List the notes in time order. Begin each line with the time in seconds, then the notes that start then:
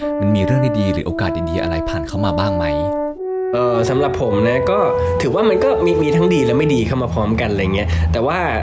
0.00 D4
1.06 E4
2.10 D4
3.15 F#4
4.20 B4
5.26 A4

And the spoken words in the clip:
มันมีเรื่องดีๆหรือโอกาสดีๆอะไรผ่านเข้ามาบ้างไหมเออสำหรับผมนะก็ถือว่ามันก็มีมีทั้งดีและไม่ดีเข้ามาพร้อมกันอะไรเงี้ยแต่ว่า